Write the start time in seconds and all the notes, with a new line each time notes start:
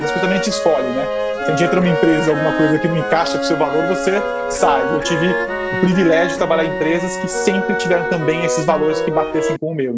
0.00 A#3 A#4 C#5 F#5
0.46 G#3 G#4 D#5
0.94 C5
1.36 C#4 C#5 F5
1.64 C4
1.84 A#3 A#4 F#5
2.28 C4 D#4 D#5 G#5
2.75 G#3 G#4 C5
2.98 F#5
3.20 C#4 C#5 F5
4.13 B3
4.57 A#3 C#4 F#5
4.99 B3 F4 G#5
5.26 A#3
5.46 G#3 F#4 A#5
5.70 F#3
5.91 C#4 F4 G#5
6.37 F#3 F#4 A#5
7.30 A#3 F#5
8.18 B3 B4 D#5
8.66 F#3 A#4 C#5
8.88 E3
9.11 D#3 D#5
9.34 E4 C#5